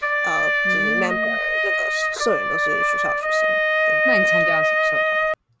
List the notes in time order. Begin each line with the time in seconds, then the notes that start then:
0.01 D5
1.08 D#5
2.19 D5
3.21 D#5